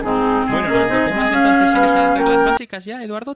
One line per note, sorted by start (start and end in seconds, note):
0.00 0.45 G#2
0.00 0.64 C4
0.00 0.46 D#4
0.00 0.43 G#4
0.46 0.68 G#3
0.46 2.17 G#4
0.46 1.33 D#5
0.64 0.88 A#3
0.64 0.85 C#4
0.87 1.09 C4
0.87 1.08 D#4
1.09 1.29 G#3
1.09 1.29 C4
1.29 1.72 C#4
1.29 2.57 C#4
1.29 2.18 F5
1.73 2.16 B3
2.17 2.57 A#3
2.17 2.57 A#4
2.17 2.57 G5